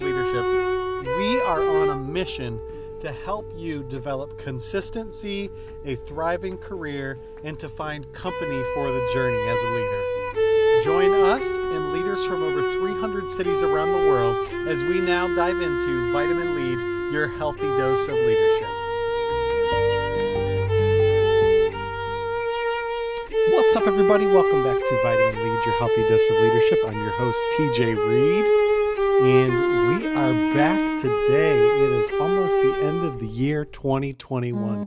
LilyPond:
\new Staff \with { instrumentName = "violin" } { \time 4/4 \tempo 4 = 58 fis'4 b'8 g'8 a'2~ | a'1 | b'2 a'8 g'8 fis'4~ | fis'4 g'4 f'2~ |
f'4 g'8 a'8 ais'2 | a'4 ais'4. a'8 g'4 | c''8 ais'8 a'4 ais'4 gis'4 | g'8 f'8 dis'4 gis'4 g'4 | }